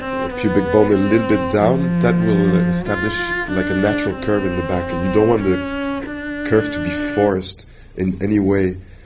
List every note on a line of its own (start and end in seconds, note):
0.00 0.30 C4
0.30 0.91 B3
0.91 1.55 C4
1.59 2.85 F3
2.85 3.47 F4
3.47 4.10 D4
4.10 5.38 C4
5.38 6.02 C#4
6.06 7.30 D4